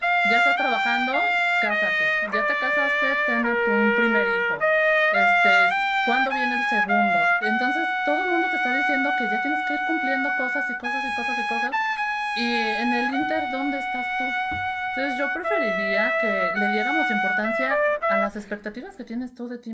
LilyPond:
\new Staff \with { instrumentName = "trumpet" } { \time 4/4 \tempo 4 = 105 f''4 g''4 f''4 dis''4 | d''2 ais'2 | dis''4 f''4 g''4 gis''4 | f''4 fis''2.~ |
fis''2. gis''4~ | gis''8 a''8 gis''2 fis''4~ | fis''2. e''4~ | e''4 fis''4. e''8 d''8 e''8 | }